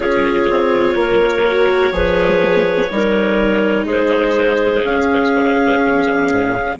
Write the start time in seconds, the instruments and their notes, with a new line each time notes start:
0.00 bassoon C#4, viola F4, clarinet G#4 C#5
0.50 bassoon C4
0.95 bassoon A#3, clarinet A#4
1.47 viola F#4
1.92 bassoon F3, viola G#4, clarinet B4
2.90 bassoon G3, viola D#4, clarinet A#4
3.85 bassoon G#3, clarinet G#4 C5
4.83 bassoon C#4, viola C#4, clarinet F5